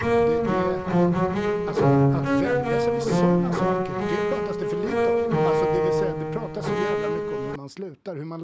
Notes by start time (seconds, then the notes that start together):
0.01 A#3
0.45 F#3
0.91 F3
1.14 F#3
1.34 G#3
1.80 C#3
2.24 C#4
2.44 B3
2.64 A#3
3.10 F3
3.57 F#3
3.99 G#3
4.89 A#3
5.32 D#3
6.66 G#3